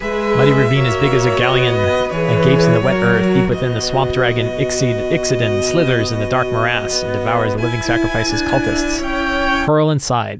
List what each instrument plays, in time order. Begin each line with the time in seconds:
0.00 cello G#3, viola G#4, violin B4 E5
0.72 cello A#3, viola F#4, violin C#5
1.40 cello B3, violin D#5
1.77 violin B4
2.10 cello E3, viola G#4, violin C#5
2.80 cello F#3, viola F#4, violin A#4
3.52 cello B2, violin B4 D#5
6.90 cello B3
7.57 cello E4, viola E4, violin G#5
8.28 cello D4
8.97 cello C#4, violin C#5 G5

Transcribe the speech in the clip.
Muddy ravine as big as a galleon uh, gapes in the wet earth. Deep within, the swamp dragon Ixid, Ixidin slithers in the dark morass and devours the living sacrifices cultists. Hurl inside.